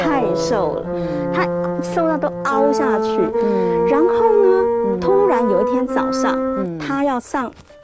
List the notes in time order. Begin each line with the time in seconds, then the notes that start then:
0.00 E3
0.83 F3
2.49 A3
3.31 A#3
5.00 B3
5.86 C4